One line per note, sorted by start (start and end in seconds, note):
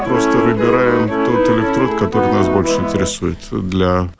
0.00 0.57 A3
0.00 0.55 E4
0.00 0.51 C#5
0.09 0.56 C#4
0.55 1.08 G#3
0.55 0.81 E4
0.55 0.81 G#4
0.55 1.06 B4
0.81 1.07 D#4
0.81 1.07 F#4
1.06 1.30 A3
1.06 1.30 C#4
1.06 2.12 E4
1.06 1.31 C#5
1.30 1.56 B3
1.30 1.56 D#4
1.30 1.56 B4
1.56 1.85 C#4
1.56 2.10 E4
1.56 1.80 A4
1.80 2.10 A3
1.80 2.05 G#4
2.10 2.36 B3
2.10 2.62 D#4
2.10 2.61 F#4
2.36 2.60 B2
2.36 2.62 A3
2.60 3.11 E3
2.60 3.14 G#3
2.60 3.13 B3
2.60 3.13 E4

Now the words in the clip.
просто выбираем тот электрод, который нас больше интересует для